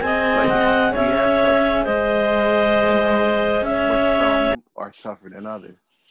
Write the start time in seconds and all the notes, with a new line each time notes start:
0.00 C4 G#4 D#5 G#5
0.48 F#5
0.92 C#4 C#5 E5
1.83 G#3 C5 D#5
3.61 C#4 E5
3.70 C#5